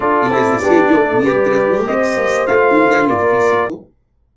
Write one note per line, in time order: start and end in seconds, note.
0.00 0.26 D4
0.00 0.31 F4
0.00 0.61 A4
0.00 1.83 D5
0.29 0.60 C4
0.29 0.62 E4
0.61 0.92 B3
0.61 1.24 D4
0.61 0.92 G4
0.93 1.23 A3
0.93 1.23 A4
1.23 1.85 G3
1.23 2.49 G4
1.23 1.85 B4
1.86 2.16 C4
1.86 3.10 C5
1.86 2.46 D#5
2.16 2.47 A#3
2.46 3.06 A3
2.46 3.70 F4
2.46 3.08 F5
3.06 3.68 A#3
3.06 3.70 A#4
3.06 3.70 D5